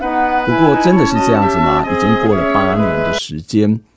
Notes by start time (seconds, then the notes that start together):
0.00 B3 D#4 B4 F#5
0.46 E4 G#5
0.72 D#4
0.91 C#4 C#5 A5
1.13 F#4 D#5
1.40 G4 E5
1.59 F#4
1.82 C4 G#4 D#5 G#5
2.30 C#4 C#5 E5
2.73 G#3 B4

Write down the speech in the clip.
不过，真的是这样子吗？已经过了八年的时间，